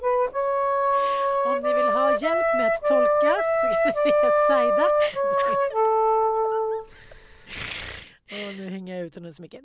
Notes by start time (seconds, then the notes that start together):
0.00 B4
0.32 C#5
1.61 D5
2.21 E5
2.81 D5
3.35 E5
3.93 D5
5.12 C#5
5.70 A4